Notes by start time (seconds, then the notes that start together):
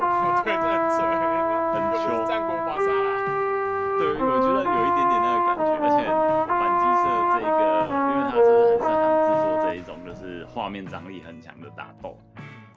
0.00 F4
0.45 E4
2.75 G4
4.18 C4
4.64 F4
5.57 D#4
5.80 D4
6.06 D#4
6.48 F4
7.41 D#4
7.88 C#4
8.33 A#3
8.83 D#4